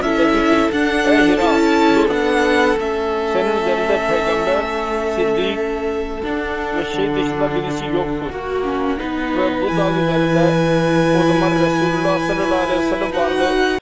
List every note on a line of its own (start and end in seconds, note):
0.00 0.69 C#4
0.00 0.73 E4
0.00 8.30 A4
0.00 0.70 E5
0.71 1.40 D4
0.71 1.39 D4
0.71 1.36 F#5
1.36 2.07 C#4
1.36 2.08 E4
1.36 2.05 A5
2.07 2.76 B3
2.07 2.77 D4
2.07 2.78 F#5
2.76 6.21 A3
2.76 6.23 C#4
2.76 6.23 E5
6.23 8.29 D4
6.23 6.93 D4
6.23 9.67 F#5
6.93 8.30 D3
8.30 8.99 A#3
8.30 8.63 F#4
8.30 8.98 F#4
8.63 8.97 C#4
8.97 9.70 B3
8.97 9.65 D#4
8.97 13.79 B4
9.65 12.42 E3
9.65 13.10 E4
9.65 13.12 G#5
12.42 13.11 E4
13.11 13.79 D#4
13.11 13.79 F#4
13.11 13.79 F#5